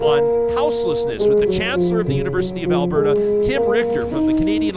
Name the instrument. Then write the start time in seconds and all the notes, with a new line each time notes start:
tuba
0.00 A#3
1.18 G#3
1.46 F#3
1.74 F3
2.07 C#3
2.36 F#3
2.64 F3
2.94 G#3
3.55 A#3
4.11 D#4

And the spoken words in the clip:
on houselessness with the Chancellor of the University of Alberta, Tim Richter from the Canadian